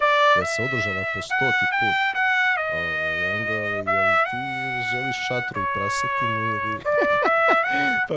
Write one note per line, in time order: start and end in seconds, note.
0.00 0.41 D5
0.41 1.26 E5
1.29 1.71 F#5
1.71 2.14 G5
2.14 2.56 F#5
2.56 3.84 D#5
3.85 4.25 E5
4.25 5.53 F#5
5.53 6.81 C#5
6.84 7.24 D5
7.24 7.63 E5
7.63 8.06 F#5